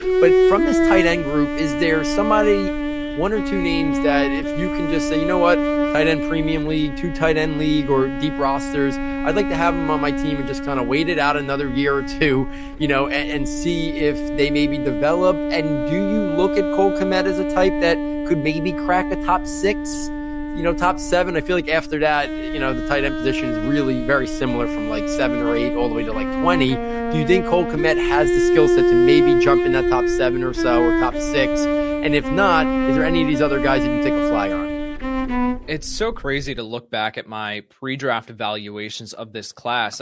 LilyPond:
\new Staff \with { instrumentName = "viola" } { \time 4/4 \tempo 4 = 54 fis'8 e'8 d'2 cis'4 | d'2 cis'2~ | cis'2.~ cis'8 d'8~ | d'1~ |
d'1 | dis'2 d'4. c'8 | ais4 f'2~ f'8 e'8 | d'4 c'4 d'4. c'16 b16 | }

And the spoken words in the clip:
But from this tight end group, is there somebody, one or two names that if you can just say, you know what, tight end premium league, two tight end league, or deep rosters. I'd like to have them on my team and just kind of wait it out another year or two, you know, and, and see if they maybe develop. And do you look at Cole Kmet as a type that could maybe crack a top six? you know, top seven. I feel like after that, you know, the tight end position is really very similar from like seven or eight all the way to like 20. Do you think Cole Kmet has the skill set to maybe jump in that top seven or so or top six? And if not, is there any of these other guys that you take a flyer on? It's so crazy to look back at my pre draft evaluations of this class.